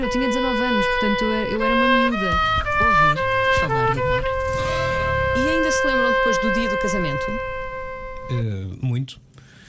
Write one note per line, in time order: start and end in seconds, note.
0.01 1.59 B4
1.59 2.11 C5
2.11 2.63 D#5
2.64 3.15 D5
3.15 3.68 C5
3.68 3.94 A4
3.96 4.22 B4
4.22 8.42 C5